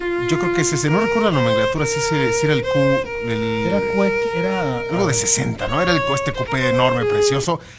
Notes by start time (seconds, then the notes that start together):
0.00 F4
0.85 A#4
1.32 C5
1.76 A#4
2.63 C5
3.04 A#4
5.59 C5
5.68 C#5
6.34 C5
6.46 A#4
6.58 C5
6.99 G#4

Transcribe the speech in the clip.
Yo creo que es ese, no recuerdo la nomenclatura, sí, sí, sí era el Q. El, era, era algo de 60, ¿no? Era el, este coupé enorme, precioso.